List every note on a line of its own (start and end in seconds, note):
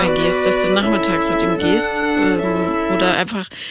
0.00 0.79 B3
0.00 0.82 F#4
0.00 0.79 B4
0.00 0.81 D5
0.79 1.60 C#4
0.79 1.58 E4
0.79 3.16 A4
0.79 1.58 E5
1.58 2.37 D4
1.58 2.36 D4
1.58 2.37 F#5
2.36 3.14 C#4
2.36 3.16 E4
2.36 3.16 E5